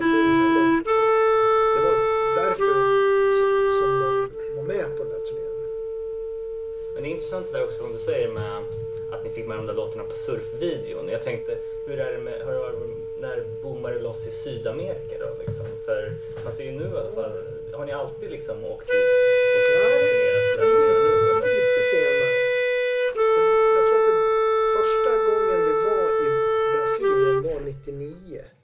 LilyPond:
\new Staff \with { instrumentName = "clarinet" } { \time 4/4 \tempo 4 = 70 e'4 a'2 g'4~ | g'4 a'2.~ | a'1~ | a'1~ |
a'1~ | a'2 b'2 | a'4 b'2 a'4~ | a'2.~ a'8 g'8 | }